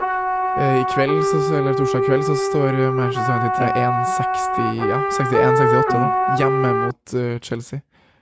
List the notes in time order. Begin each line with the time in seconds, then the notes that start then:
0.00 F#4
1.06 G4
3.15 F#4
4.80 G4
5.33 A4
5.87 F#4
6.39 G4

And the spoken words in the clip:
i kveld, så, eller torsdag kveld, så står Manchester United til 1,60 Ja, 61-68 nå. Mm. Hjemme mot uh, Chelsea.